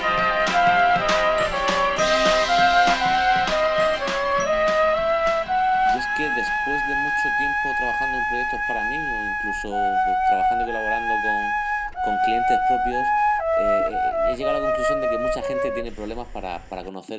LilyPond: \new Staff \with { instrumentName = "flute" } { \time 4/4 \tempo 4 = 121 dis''4 f''4 dis''4 cis''4 | dis''4 f''4 fis''4 dis''4 | cis''4 dis''4 e''4 fis''4 | gis''1~ |
gis''2.~ gis''8 fis''8~ | fis''4. gis''2~ gis''8 | fis''2 gis''4 e''4 | fis''8 e''8 dis''2 cis''4 | }